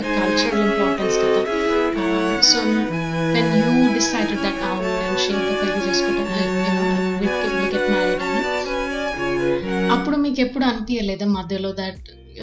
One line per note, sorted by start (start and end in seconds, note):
0.00 0.51 G#3
0.00 0.49 D#4
0.00 0.48 C5
0.00 0.51 G#5
0.49 0.97 C#4
0.49 0.97 G#4
0.49 0.97 E5
0.97 1.45 C4
0.97 1.46 F#4
0.97 1.46 A4
0.97 1.45 D#5
1.45 1.68 C#4
1.45 2.42 E4
1.45 1.94 G#4
1.45 1.93 E5
1.68 1.92 B3
1.93 2.39 A3
1.93 2.42 C#5
1.93 2.92 F#5
2.39 2.87 B3
2.39 2.90 D#4
2.39 4.34 B4
2.88 3.84 E3
2.88 4.80 E4
2.88 4.81 G#5
3.85 4.09 E4
4.09 4.33 D#4
4.34 4.58 C#4
4.34 5.31 C#5
4.59 4.78 B3
4.78 5.02 A3
4.78 5.76 F#4
4.78 5.29 A5
5.06 5.29 B3
5.29 5.53 C#4
5.29 5.79 D5
5.29 6.24 G#5
5.56 5.77 D4
5.77 6.25 C#4
5.77 6.26 F4
5.77 7.23 C#5
6.24 7.23 F#3
6.24 9.14 F#4
6.24 7.20 A5
7.23 7.44 B3
7.23 7.48 D5
7.23 7.71 G#5
7.44 7.68 C#4
7.44 7.71 C#5
7.71 8.17 D4
7.71 8.19 B4
7.71 8.19 F#5
8.17 8.41 C#4
8.17 8.41 C#5
8.17 8.65 A5
8.41 8.64 B3
8.41 8.65 D5
8.64 9.12 C#4
8.64 8.89 B4
8.64 9.61 G#5
8.90 9.14 D5
9.15 9.61 C#3
9.15 9.63 F4
9.15 9.39 C#5
9.39 9.61 B4
9.61 10.09 F#3
9.61 10.11 C#4
9.61 10.09 A#4
9.61 10.15 F#5